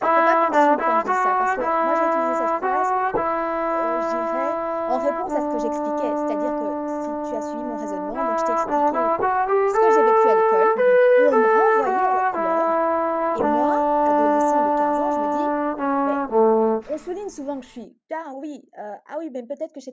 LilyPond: \new Staff \with { instrumentName = "trombone" } { \time 4/4 \tempo 4 = 114 e'4 d'8 e'8 fis'4 e'4~ | e'4 fis'4 e'2~ | e'2 d'2~ | d'2.~ d'8 e'8~ |
e'8 d'8 e'8 fis'8 g'8 a'4.~ | a'8 b'4 a'4 fis'4 e'8~ | e'4. d'2~ d'8~ | d'2 cis'4 a4 | }